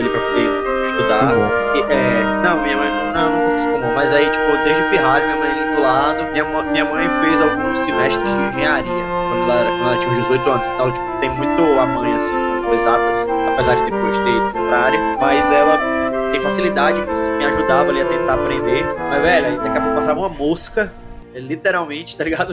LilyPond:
<<
  \new Staff \with { instrumentName = "flute" } { \time 4/4 \tempo 4 = 95 dis''2 d''4 dis''4 | f''2 g''2~ | g''4. f''8 g''2~ | g''2 a''2~ |
a''8 g''8 a''2. | f''4 g''8 a''8 ais''4 a''4 | g''4 e''4 d''4 c''4~ | c''4 d''8 c''8 b'4 a'4 | }
  \new Staff \with { instrumentName = "oboe" } { \time 4/4 ais'4 c''4 f'4 ais'4 | c''4 ais'2.~ | ais'2. d''4 | c''4 ais'8 c''2~ c''8~ |
c''2 e''4 a'4 | d''4 c''4 ais'4 c''4 | d''4. c''4 b'8 a'4~ | a'4 b'8 a'8 gis'4 e'4 | }
  \new Staff \with { instrumentName = "clarinet" } { \time 4/4 g'4. a'8 ais'4 dis'4~ | dis'4 d'4 dis'2~ | dis'2. d'4 | e'8 f'4 e'8 f'2~ |
f'2 e'4 f'4~ | f'4 e'8 fis'8 g'4 f'8 e'8 | d'4 e'8 g'4 f'8 e'4 | f'2 b8 c'16 d'16 c'4 | }
  \new Staff \with { instrumentName = "bassoon" } { \time 4/4 dis'8 d'8 c'4 ais8 gis8 g4 | gis4 ais4 dis2~ | dis4 dis'4. d'8 c'8 b8 | c'8 a8 g8 c'8 f2 |
f'4. e'8 d'8 cis'8 d'8 c'8 | ais4. a8 g4 a4 | b4 c'4 g4 a4 | f8 e8 d4 e4 a,4 | }
>>